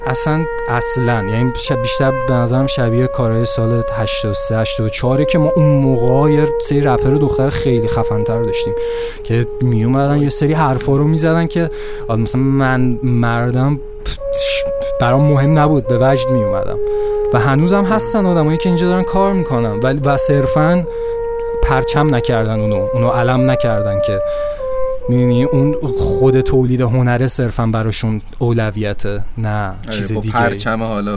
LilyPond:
\new Staff \with { instrumentName = "horn" } { \time 4/4 \tempo 4 = 72 ais'2 c''4 cis''4~ | cis''2 c''4 ais'4 | gis'4 ais'2 gis'4~ | gis'1~ |
gis'4 cis''2 c''4 | gis'4 ais'2. | c''4 ais'2 c''4 | d''4. c''8 b'4 g'4 | }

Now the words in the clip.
اصلا اصلا. یعنی بیشتر به نظرم شبیه کارهای سال 83 84 که ما اون موقع یه سری رپر دختر خیلی خفن‌تر داشتیم. که می اومدن یه سری حرفا رو می‌زدن که مثلا من مردم برام مهم نبود به وجد می اومدم و هنوزم هستن آدمایی که اینجا دارن کار می‌کنن. ولی و صرفا پرچم نکردن اونو اونو علم نکردن که می‌دونی؟ اون خود تولید هنره صرفا براشون اولویته نه چیز آره، با دیگه پرچم حالا